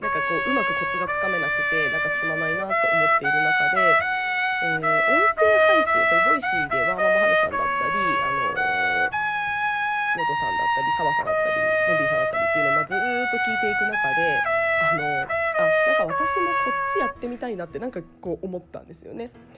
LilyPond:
\new Staff \with { instrumentName = "trumpet" } { \time 4/4 \tempo 4 = 112 cis''2 d''2~ | d''4 e''4 fis''4 e''8 fis''8~ | fis''4 e''4 dis''4 e''4 | fis''8 e''8 dis''4 cis''2 |
fis''4 gis''2 ais''4~ | ais''4 dis''2 e''4 | fis''2 gis''4 e''4 | fis''8 e''8 dis''4 cis''2 | }